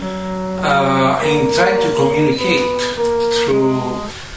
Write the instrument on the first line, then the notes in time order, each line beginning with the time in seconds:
bassoon
0.00 F#3
1.20 A#3
2.36 B3
2.95 A#3
3.50 G#3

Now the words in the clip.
uh, in trying to communicate through